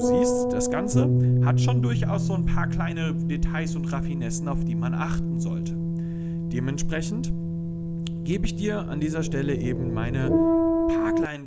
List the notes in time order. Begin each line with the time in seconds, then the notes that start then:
0.00 B3
0.92 B2
1.86 E3
10.30 E4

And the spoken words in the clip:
siehst, das Ganze hat schon durchaus so ein paar kleine Details und Raffinessen, auf die man achten sollte. Dementsprechend gebe ich dir an dieser Stelle eben meine paar kleinen